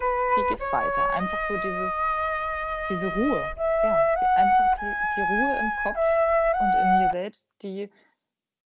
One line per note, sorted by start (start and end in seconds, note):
0.00 0.56 B4
0.59 1.18 C#5
1.18 3.56 D#5
3.56 4.15 E5
4.15 4.75 F#5
4.77 5.95 G#5
5.95 6.53 E5
6.53 7.12 F#5